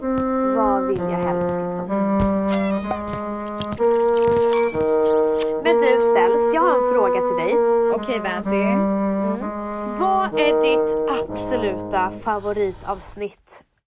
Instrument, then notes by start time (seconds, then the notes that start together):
bassoon
0.00 C4
0.97 F3
1.87 G3
2.82 G#3
3.77 A#3
4.71 D#3
5.63 A#3
6.57 B3
7.49 A#3
7.95 G#3
8.44 G3
9.40 G#3
10.30 D#3
11.27 G#2